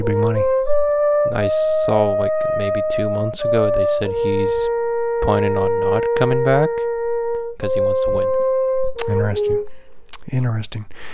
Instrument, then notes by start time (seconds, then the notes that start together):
horn
0.00 A#4
0.33 C5
0.66 D5
1.33 D#5
3.38 D5
4.04 A#4
7.60 C5
8.95 A#4
9.32 G#4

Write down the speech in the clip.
big money. I saw like maybe two months ago they said he's planning on not coming back because he wants to win. Interesting. Interesting.